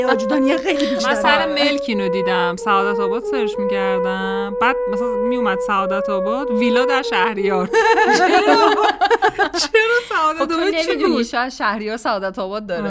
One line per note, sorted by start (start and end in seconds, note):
0.00 0.64 C5
0.65 1.91 C#5
1.91 2.54 B4
2.57 3.21 A#4
3.21 3.53 G#4
3.53 4.17 B4
4.19 4.47 A#4
4.47 5.75 B4
5.76 6.39 C#5
6.39 7.02 B4
7.02 7.33 A#4
7.34 7.66 G#4
7.67 8.27 A#4
8.27 8.91 G#4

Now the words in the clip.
آجودانیه خیلی بیشتره. من سر ملک اینو دیدم. سعادت آباد سرچ می‌کردم. بعد مثلا میومد سعادت آباد ویلا در شهریار. چرا چرا سعادت خب تو آباد چی نمی‌دونی بود؟ شاید شهریار سعادت آباد داره.